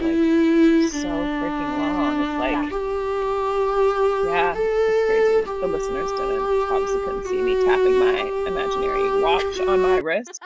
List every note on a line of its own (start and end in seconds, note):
0.00 0.91 E4
0.92 2.70 D4
2.70 4.52 G4
4.54 5.45 A4
5.45 7.25 G4
7.25 8.16 F#4
8.17 9.54 G4
9.55 10.01 F#4